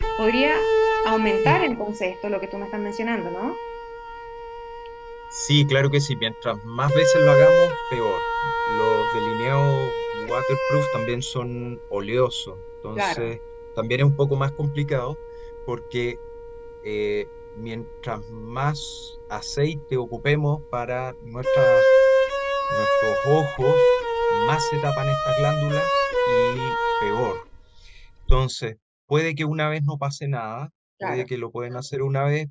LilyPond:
\new Staff \with { instrumentName = "violin" } { \time 4/4 \tempo 4 = 70 a'2 ais'2~ | ais'1 | c''4 ais'2. | c''4 ais'2.~ |
ais'1~ | ais'1~ | ais'4 c''4 cis''4. b'8 | ais'4 dis''4 cis''8 b'8 ais'4 | }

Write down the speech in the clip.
Podría aumentar entonces esto, lo que tú me estás mencionando, ¿no? Sí, claro que sí. Mientras más veces lo hagamos, peor. Los delineados waterproof también son oleosos, entonces también es un poco más complicado porque eh, mientras más aceite ocupemos para nuestras, nuestros ojos, más se tapan estas glándulas y peor. Entonces, puede que una vez no pase nada, puede que lo pueden hacer una vez,